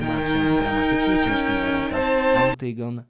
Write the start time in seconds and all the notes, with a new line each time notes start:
0.00 D#3 D#4 A#4 G5
0.63 D#4
1.27 C#4
1.90 C4 C5 A5